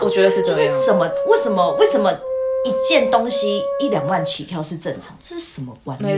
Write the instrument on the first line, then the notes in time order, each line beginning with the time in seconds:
horn
0.00 A#4
0.55 C5
1.07 C#5
2.20 C5
3.28 C#5